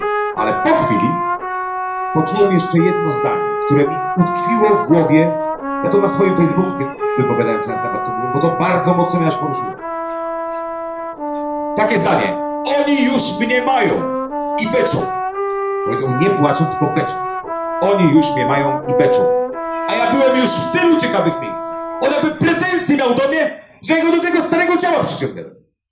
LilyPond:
\new Staff \with { instrumentName = "trombone" } { \time 4/4 \tempo 4 = 86 gis'8 fis'8 f'4 fis'2 | gis'4. fis'8 f'4 dis'4 | cis'2 gis'4 fis'4~ | fis'2 e'2 |
d'1 | c'8 d'8 e'8 fis'8 g'4 fis'4~ | fis'4 e'4 d'4 b4 | e'1 | }